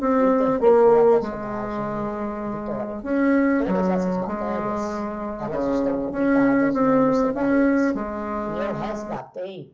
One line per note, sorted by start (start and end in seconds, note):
0.00 0.60 C4
0.60 1.21 A#3
1.21 3.03 G#3
3.03 3.64 C#4
3.67 4.27 F#3
4.27 5.49 G#3
5.51 6.11 C#3
6.11 6.73 C#4
6.73 7.34 C4
7.34 7.94 C#4
7.94 9.16 G#3